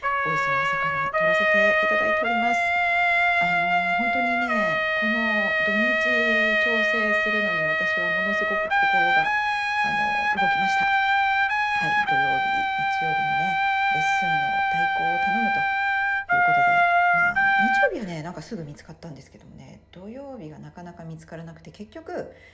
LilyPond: \new Staff \with { instrumentName = "trumpet" } { \time 4/4 \tempo 4 = 107 cis''2 dis''2 | f''1 | dis''1~ | dis''2.~ dis''8 g''8~ |
g''8 gis''2 g''4.~ | g''8 gis''4 g''2~ g''8~ | g''1~ | g''4 f''2 g''4 | }